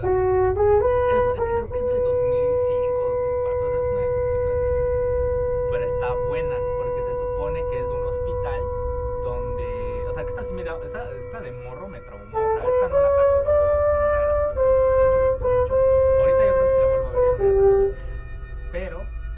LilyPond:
\new Staff \with { instrumentName = "horn" } { \time 4/4 \tempo 4 = 107 fis'4 gis'8 b'4 ais'8 b'4~ | b'1~ | b'1~ | b'1~ |
b'1~ | b'2 a'8 b'8 cis''4 | d''2 c''4. b'8 | c''2~ c''8 b'8 g'4 | }